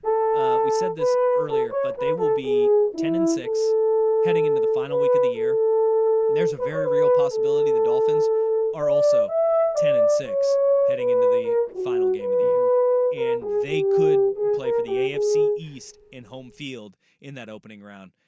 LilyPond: \new Staff \with { instrumentName = "horn" } { \time 4/4 \tempo 4 = 123 a'2 b'4 a'8 cis''8 | b'8 a'8 gis'4 e'4 a'4~ | a'2 b'4 a'4~ | a'4. b'16 cis''16 b'4 a'4~ |
a'2 d''4 e''4 | d''4 cis''4. b'4 ais'8 | fis'4 b'2 ais'8 gis'8 | g'4. gis'8 ais'8 g'8 gis'4 | }